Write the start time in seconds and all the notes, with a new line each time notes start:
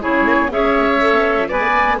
0.00 C#3 E4 G#4 C#5
0.49 C#4 G#4 C#5 E5
1.00 A4
1.48 B3 B4 D5 G#5